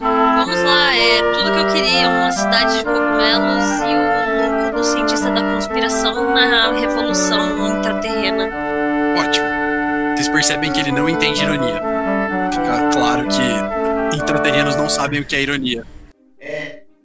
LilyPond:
<<
  \new Staff \with { instrumentName = "flute" } { \time 4/4 \tempo 4 = 127 a'4 c''4 d''4 e''4 | f''4 e''4 d''4 e''8 f''16 g''16 | f''4 e''4 d''4 e''4~ | e''4 fis''4 d''2 |
e''2 fis''2~ | fis''1 | e''2 fis''2 | e''2 d''2 | }
  \new Staff \with { instrumentName = "oboe" } { \time 4/4 e'4 a'4 ais'2 | a'4 g'4 f'4 ais'4 | a'4. g'8 f'4 ais'4 | a'8 g'8 fis'4. g'8 a'4 |
b'4 a'2.~ | a'2. b'4~ | b'4 a'4. g'8 a'8 fis'8 | b'4 a'8 g'8 fis'2 | }
  \new Staff \with { instrumentName = "clarinet" } { \time 4/4 c'4 f'2 g'4 | c'4 ais8 c'8 d'2~ | d'4 cis'4 d'2 | c'4 cis'4 d'2~ |
d'4 cis'4 d'2~ | d'1~ | d'4 cis'4 d'2~ | d'4 cis'4 a2 | }
  \new Staff \with { instrumentName = "bassoon" } { \time 4/4 a4 f4 ais4 g4 | f4 g8 a8 ais8 a8 g4 | d4 a4 ais8 a8 g4 | a4 ais4 b4 fis4 |
g4 a4 d2~ | d2 d'8 cis'8 b8 a8 | g8 e8 a8 g8 fis8 e8 d4 | g4 a4 d2 | }
>>